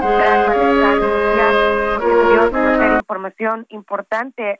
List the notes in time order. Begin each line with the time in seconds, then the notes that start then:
0.00 G#3 G#4 C5 F#5
0.47 C#5 F5
0.55 C#4
0.75 D#5
1.00 G#3 C5
1.99 A#3 F4 A#4 C#5
2.50 C4 D#4 G#4 D#5
2.77 F#4